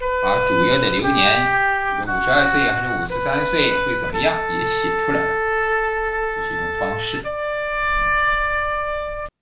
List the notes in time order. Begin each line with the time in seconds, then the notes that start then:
0.00 B4
1.03 G4
2.05 F#4
3.09 B4
4.12 A4
7.24 D5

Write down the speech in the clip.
把主要的流年，比如说五十二岁还是五十三岁会怎么样，也写出来了啊。这是一种方式。